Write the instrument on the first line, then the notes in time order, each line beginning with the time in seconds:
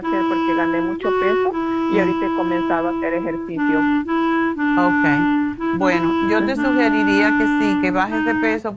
clarinet
0.01 E4
1.00 F#4
1.50 E4
3.54 D4
4.04 E4
4.55 D4
5.56 E4
5.78 D4
5.90 E4
6.54 D4
8.07 D#4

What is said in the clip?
hacer porque gané mucho peso y mm. ahorita he comenzado a hacer ejercicio. Ok. Bueno, yo te sugeriría que sí, que bajes de peso